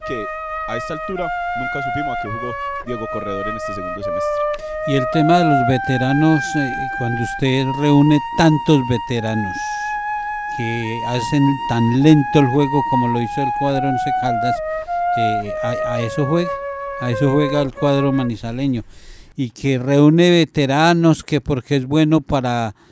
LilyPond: \new Staff \with { instrumentName = "flute" } { \time 4/4 \tempo 4 = 105 dis''2 f''2 | cis''4 dis''2 d''4 | dis''4 f''4 g''2~ | g''4 ais''2. |
gis''2. ais''4~ | ais''4 gis''4 ais''4 gis''4 | fis''4 f''8 dis''8 f''4 dis''4 | cis''2 c''4 cis''4 | }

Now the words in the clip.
que a esta altura nunca supimos a qué jugó Diego Corredor en este segundo semestre. Y el tema de los veteranos, eh, cuando usted reúne tantos veteranos que hacen tan lento el juego como lo hizo el cuadro Once Caldas, eh, a, a eso juega, a eso juega el cuadro manizaleño. Y que reúne veteranos que porque es bueno para